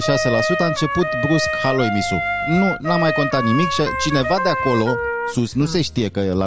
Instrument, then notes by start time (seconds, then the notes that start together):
trumpet
0.00 D#5
0.76 C#5
1.00 D#5
1.77 F5
2.84 D#5
3.31 C#5
3.85 C5
4.08 C#5
4.22 D#5
4.36 C5
4.86 A#4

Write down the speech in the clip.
6%, a început brusc haloi misu. Nu, n-a mai contat nimic și cineva de acolo, sus, nu se știe că la